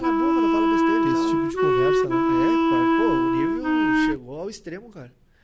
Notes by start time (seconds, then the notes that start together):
0.00 E4
1.54 F#4
2.07 E4
3.60 D#4